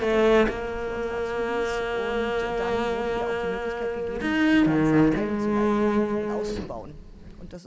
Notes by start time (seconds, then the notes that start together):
0.00 A3
0.48 A#3
4.21 D#4
4.66 D#3
5.16 G#3